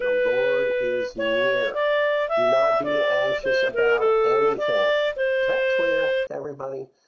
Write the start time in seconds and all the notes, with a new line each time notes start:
0.00 B4
1.17 C#5
1.74 D5
2.28 E5
2.84 D5
3.43 C5
3.73 A#4
3.99 A4
4.57 D5
5.16 C5